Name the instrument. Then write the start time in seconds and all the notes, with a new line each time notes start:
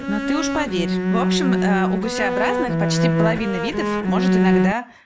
cello
0.00 C#4
0.68 F#3
2.02 B3
2.68 E3
3.38 A#3
3.72 G#3
4.03 F#3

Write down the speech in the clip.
Но ты уж поверь. В общем, э, у гусеобразных почти половина видов может иногда